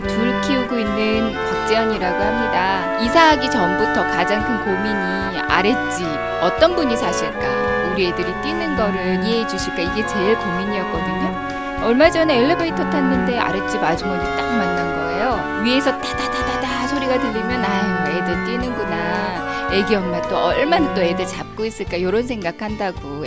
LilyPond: <<
  \new Staff \with { instrumentName = "clarinet" } { \time 4/4 \tempo 4 = 90 d''4 e''4 fis''4 g''4 | e''4 fis''2 g''4 | fis''4 e''4 d''8 cis''8 gis''4 | a''2 gis''2 |
ais''4 gis''2 fis''4~ | fis''4 f''2 fis''4 | gis''2 fis''2 | gis''4 fis''4 dis''4 cis''4 | }
  \new Staff \with { instrumentName = "oboe" } { \time 4/4 b'4 c''2 b'4 | a'1~ | a'8 b'8 cis''4 b'4 d''4 | cis''1~ |
cis''2~ cis''8 b'8 a'4 | b'4 cis''4. b'8 a'4 | d''4 cis''8 b'8 a'2 | b'4 cis''4 b'2 | }
  \new Staff \with { instrumentName = "trombone" } { \time 4/4 g'2 a'4 d'4 | e'4 d'4 fis'4 e'4 | fis'2. b4 | fis'2. f'4 |
fis'2 f'4 cis'4 | fis'4 gis'2 fis'4~ | fis'4 f'4 fis'2 | e'8 dis'8 cis'4 dis'8 e'8 fis'4 | }
  \new Staff \with { instrumentName = "cello" } { \time 4/4 g4 c'4 a4 b4 | cis'4 d'2 cis'4 | d'4 ais4 b8 a8 gis4 | a8 gis8 fis4 cis'4 b8 ais8 |
gis8 fis8 cis'4 cis4 fis4 | d'4 cis'2 d'8 cis'8 | b4 cis'4 fis2 | gis4 ais4 b4 fis4 | }
>>